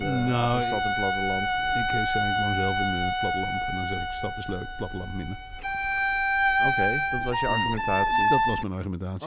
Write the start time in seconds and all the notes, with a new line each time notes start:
0.00 F#5
5.63 G5
7.32 A#5
7.77 A5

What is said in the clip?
eh Nou, stad en platteland. Ik zei, ik woon zelf in het platteland. En dan zeg ik, stad is leuk, platteland minder. Oké, dat was je argumentatie. Dat was mijn argumentatie.